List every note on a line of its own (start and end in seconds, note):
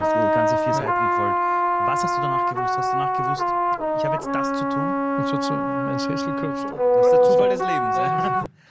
0.00 0.84 D#4
0.86 2.55 F4
2.55 3.38 F#4
3.38 3.79 F4
3.79 4.21 D#4
4.22 6.75 C#4
6.75 7.59 B3
7.59 8.44 F#4